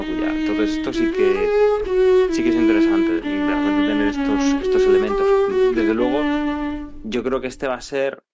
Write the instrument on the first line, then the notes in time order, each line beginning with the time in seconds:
viola
0.00 D#4
0.94 E4
1.13 F#4
1.35 G#4
1.85 F#4
2.28 E4
3.23 D4
4.14 C#4
4.60 F#4
5.07 G4
5.50 F#4
5.74 E4
5.97 D4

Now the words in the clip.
acullá. Entonces, esto sí que sí que es interesante de repente tener estos, estos elementos. Desde luego, yo creo que este va a ser.